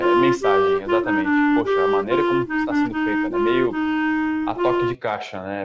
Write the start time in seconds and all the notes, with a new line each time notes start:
0.00 F4
0.40 G4
0.85 F4
1.03 D#4
1.23 D4
1.63 G4
2.06 F4
2.46 D#4
2.67 D4
2.90 D#4
3.30 F4
3.69 D#4
4.55 F4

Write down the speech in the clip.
é, mensagem, exatamente. Poxa, a maneira como está sendo feita, né? Meio a toque de caixa, né?